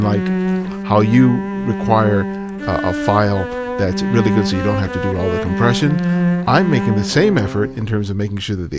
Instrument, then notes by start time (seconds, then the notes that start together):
cello
0.00 F#3
0.66 G3
2.59 D4
3.22 B3
3.89 G3
4.51 C4
4.86 B3
5.16 A3
5.47 G3
5.84 F3
6.45 G3
7.10 C3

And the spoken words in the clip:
like how you require a, a file that's really good so you don't have to do all the compression, I'm making the same effort in terms of making sure that the